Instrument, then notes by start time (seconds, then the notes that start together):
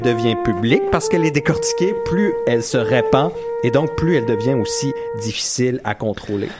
horn
0.00 F4
0.67 G4
1.00 A4
1.35 A#4
2.70 A4
3.32 A#4